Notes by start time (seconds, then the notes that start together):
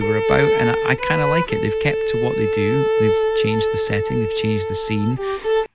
0.00 A4
0.98 B4
1.48 A4
5.15 G4
5.43 A4